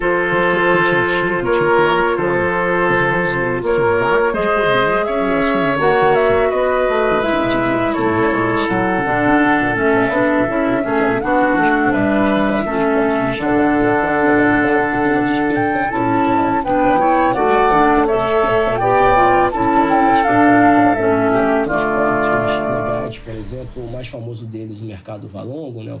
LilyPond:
<<
  \new Staff \with { instrumentName = "flute" } { \time 4/4 \tempo 4 = 83 c''2 cis''4 c''4~ | c''4 cis''4 dis''4 e''4 | fis''8 e''8 dis''4 e''4 cis''4 | fis''4. e''2 fis''8~ |
fis''8 e''2 fis''4.~ | fis''4. g''8 a''4 g''4 | fis''4 e''4 g''4 a''8 g''8 | f''4 e''4 d''2 | }
  \new Staff \with { instrumentName = "oboe" } { \time 4/4 a'2 ais'4 a'4~ | a'4 ais'4 c''4 cis''4~ | cis''4 b'2 a'4~ | a'2. gis'8 fis'8~ |
fis'8 b'4 a'2~ a'8~ | a'2. b'8 cis''8 | d''4 cis''4 d''4 a'4~ | a'4. g'8 f'2 | }
  \new Staff \with { instrumentName = "clarinet" } { \time 4/4 f'1~ | f'2 gis'2 | fis'2 e'2~ | e'8 d'4 cis'8 d'8 e'8 cis'8 d'8~ |
d'4. cis'4 d'4.~ | d'2 e'4 d'8 e'8 | fis'8 d'8 a'4 g'8 f'8 e'4 | d'4 cis'4 a2 | }
  \new Staff \with { instrumentName = "bassoon" } { \time 4/4 f2 ais4 f4~ | f4 ais4 gis4 cis'4 | ais4 b8 a8 gis4 a8 gis8 | fis8 d4 a8 b8 cis'8 a8 b8 |
a8 g4 a4 d4.~ | d2 cis'4 b4 | a2 b4 cis'4 | d'4 a4 d2 | }
>>